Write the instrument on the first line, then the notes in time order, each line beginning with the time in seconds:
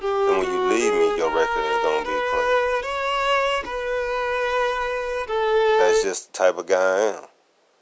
violin
0.00 G4
0.42 F#4
0.79 G#4
1.23 A#4
2.04 B4
2.82 C#5
3.64 B4
5.27 A4